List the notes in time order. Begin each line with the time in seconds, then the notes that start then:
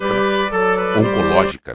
0.00 G3 G4 B4 D5
0.51 F#3 A4
0.77 B4
1.01 G3 G4 C5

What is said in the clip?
que chama? Oncológica,